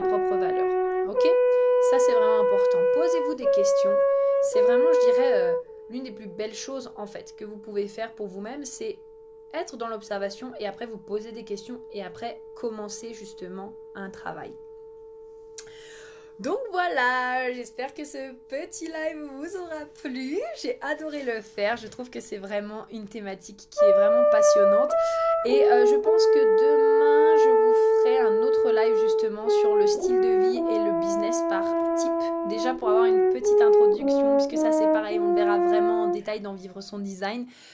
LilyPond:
\new Staff \with { instrumentName = "horn" } { \time 4/4 \tempo 4 = 53 fis'4 b'2 cis''4 | b'4 a'2.~ | a'1~ | a'1~ |
a'1~ | a'4 d''4 e''8 gis'8 a'4~ | a'2 gis'8 fis'8 e'4~ | e'4 fis'8 gis'8 cis'8 dis'8 f'4 | }